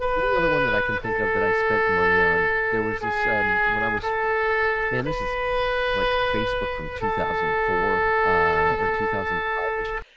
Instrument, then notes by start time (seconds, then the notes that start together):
oboe
0.00 B4
1.03 A4
3.01 G#4
4.02 A4
5.05 B4
7.01 A4